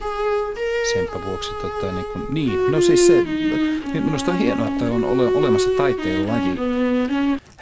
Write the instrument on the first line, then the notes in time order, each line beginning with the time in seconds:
viola
0.00 G#4
0.56 A#4
1.08 G#4
2.47 F#4
2.73 F4
3.25 D#4
3.83 C#4
4.91 F#4
5.98 D#4
6.28 C#4
6.56 B3
7.08 C#4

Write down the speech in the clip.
senpä vuoksi tota, niin, kuin, niin, no siis se, minusta on hienoa, että on ole, olemassa taiteen laji,